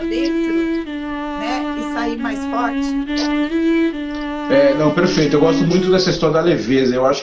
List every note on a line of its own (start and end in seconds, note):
0.00 0.85 E4
0.85 2.17 D4
2.19 3.06 C#4
3.07 3.50 D4
3.50 3.92 E4
3.92 5.23 D4
5.25 5.67 C#4
5.67 6.11 F#4